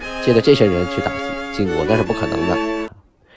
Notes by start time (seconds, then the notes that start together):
0.00 C4 G#4 D#5 G#5
0.43 C#4 C#5 F5
1.63 D4 F#4 A4 F#5
1.85 B4 G#5
2.05 A3 E4 C#5 A5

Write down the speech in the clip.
借着这些人去打金金国，那是不可能的。